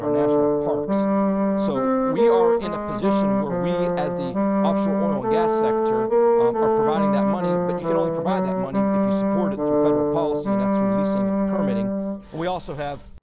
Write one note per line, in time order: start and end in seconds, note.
0.00 0.87 D3
0.87 1.72 G3
1.72 2.15 C4
2.15 2.59 A#3
2.60 3.01 G#3
3.01 3.44 G3
3.48 4.33 F3
4.33 5.20 G3
5.21 6.08 A3
6.09 6.52 A#3
6.52 6.93 A3
6.93 7.37 G3
7.37 7.81 F3
7.81 8.24 E3
8.24 8.68 F#3
8.72 9.55 G3
9.55 10.42 D3
10.44 12.18 G3